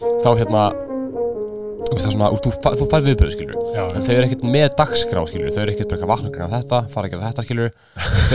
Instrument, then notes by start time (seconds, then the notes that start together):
tuba
0.01 A#3
0.44 D#4
0.67 C#4
0.87 C4
1.14 A#3
1.34 G#3
1.79 A#3
1.97 C4
2.23 C#4
2.63 G#3
3.53 A#3
3.94 C4
4.43 C#4
4.87 A#3
5.32 G#3
6.17 C#3